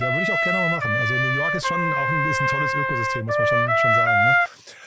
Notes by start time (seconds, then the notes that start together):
0.00 E5
0.80 D5
1.63 C5
3.28 D5
3.67 E5
4.06 F5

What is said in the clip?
Ja, würde ich auch gerne mal machen. Also New York ist schon auch ein, ist ein tolles Ökosystem, muss man schon, schon sagen. Ne?